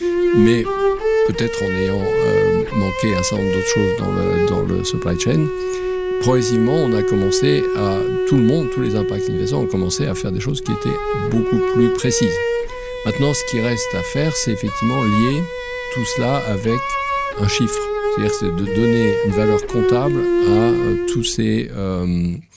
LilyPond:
\new Staff \with { instrumentName = "viola" } { \time 4/4 \tempo 4 = 90 f'4 g'8 a'8 ais'4 a'4 | c''4 ais'4 gis'4 fis'4~ | fis'1~ | fis'1 |
gis'4 fis'4 ais'4 b'4~ | b'2 cis''4 b'4~ | b'4 cis''4 gis'2 | ais'4 gis'8 fis'8 f'2 | }